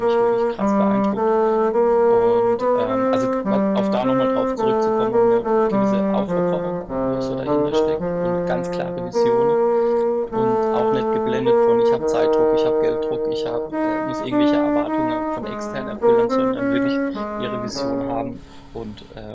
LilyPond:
\new Staff \with { instrumentName = "bassoon" } { \time 4/4 \tempo 4 = 105 ais4 g4 a4 ais4~ | ais8 b8 c'4 g4 c'4 | a4 ais8 a8 g4 f4 | c4 d8 dis8 f2 |
ais2 a2 | ais4 dis2. | dis'4 d'4 dis'4 gis4 | ais8 c'8 cis'4 gis4 cis4 | }